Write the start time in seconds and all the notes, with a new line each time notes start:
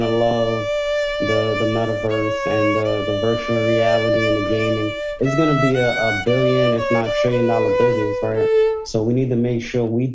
0.00 D5
2.10 C#5
2.85 D5
5.24 E5
5.73 F#5
6.26 D5
6.77 C#5
7.05 D5
7.30 B4
8.34 A4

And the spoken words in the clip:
to love the the metaverse and the the virtual reality and the gaming. It's going to be a, a billion if not trillion dollar business right? So we need to make sure we